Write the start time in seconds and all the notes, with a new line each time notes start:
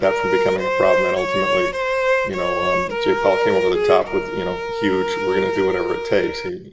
0.01 A#4
0.58 C5
1.15 C#5
1.72 C5
2.33 C#5
2.89 A#4
3.73 G#4
4.06 A#4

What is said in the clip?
that from becoming a problem. And ultimately, you know, um, Jay Powell came over the top with, you know, huge. We're going to do whatever it takes. He